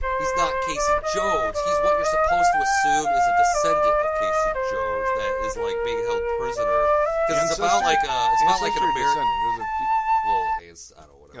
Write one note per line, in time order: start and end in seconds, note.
0.01 0.75 C5
0.75 1.00 D5
1.02 1.52 D#5
1.54 2.03 D5
2.03 2.27 D#5
2.27 2.52 F5
2.52 3.03 G5
3.03 3.53 F5
3.53 4.03 D5
4.03 4.53 D#5
4.54 5.55 C5
5.55 6.56 A#4
6.56 7.05 D5
7.05 7.55 E5
7.60 7.79 F5
7.79 8.05 G5
8.07 8.56 A5
8.56 9.57 A#5
9.58 10.59 A5